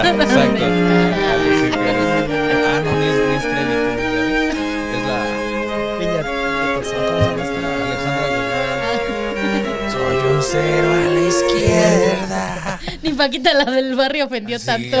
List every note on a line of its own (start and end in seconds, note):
0.00 0.57 G3
0.00 0.29 A#3
0.00 0.57 A#4
0.00 0.58 D#5
0.29 0.58 C4
0.57 1.14 F3
0.57 1.16 D4
0.57 1.14 G#4
0.57 1.13 F5
1.13 1.70 D#3
1.13 2.26 D#4
1.13 1.71 G4
1.13 1.70 G5
1.71 2.25 G#3
1.71 2.28 C5
1.71 2.29 F5
2.25 2.82 A#3
2.25 2.83 D4
2.25 2.82 A#4
2.25 2.84 G5
2.82 3.41 C4
2.82 3.41 D#4
2.82 3.39 G#4
2.82 3.96 G#5
3.39 3.97 A#3
3.39 3.98 D4
3.39 4.52 A#4
3.96 5.66 D#4
3.96 4.56 D#4
3.96 4.52 G5
4.52 6.25 G#3
4.52 6.23 C5
4.52 5.65 G#5
5.66 8.77 G#4
5.66 6.20 D#5
6.20 6.81 C#4
6.20 6.82 C#5
6.20 6.77 F5
6.83 7.38 C4
6.83 7.37 D#5
6.83 7.36 D#5
7.36 7.95 C#4
7.36 9.91 C#5
7.36 9.34 F5
7.95 8.23 C#3
8.23 8.51 C#4
8.51 8.78 C4
8.77 9.06 A#3
8.77 9.90 A#4
9.08 9.35 G#3
9.34 9.64 G3
9.34 9.63 G5
9.63 9.79 G#3
9.63 10.48 E5
9.79 9.93 G3
9.92 10.19 C4
9.92 10.48 G4
9.92 11.34 C5
10.19 10.48 A#3
10.48 11.06 A3
10.48 12.18 F4
10.48 11.05 F5
11.05 11.62 A#3
11.05 11.62 C#5
11.34 11.89 A#4
11.63 12.19 F3
11.63 12.19 C5
11.89 12.17 A4